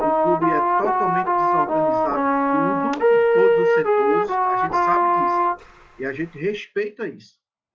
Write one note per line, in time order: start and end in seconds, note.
0.00 0.41 D#4
0.41 0.83 F4
0.85 1.26 F#4
1.26 1.68 F4
1.68 2.10 D#4
2.14 2.99 C#4
2.99 3.84 A#4
3.84 4.27 G#4
4.28 4.71 F#4
4.72 5.58 F4